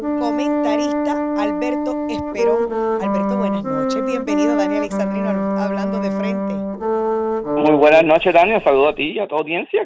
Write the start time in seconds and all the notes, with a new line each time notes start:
0.00 D4
2.36 A#3
2.69 A3
3.00 G3
3.62 C4
4.25 D4
4.89 G3
6.79 A3
7.43 D3